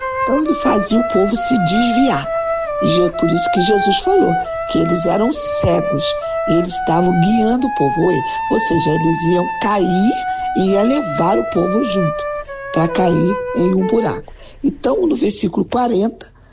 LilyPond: \new Staff \with { instrumentName = "flute" } { \time 4/4 \tempo 4 = 135 c''4 d''4 e''4 f''4~ | f''4 e''4 d''4 e''8 f''8 | g''4 fis''4 e''2 | d''2 e''4 fis''4~ |
fis''4 gis''4 a''2~ | a''2 fis''2 | e''2 d''2 | cis''4 b'2 a'4 | }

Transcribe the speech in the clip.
Então ele fazia o povo se desviar. Por isso que Jesus falou que eles eram cegos e eles estavam guiando o povo. Ou seja, eles iam cair e ia levar o povo junto para cair em um buraco. Então, no versículo 40,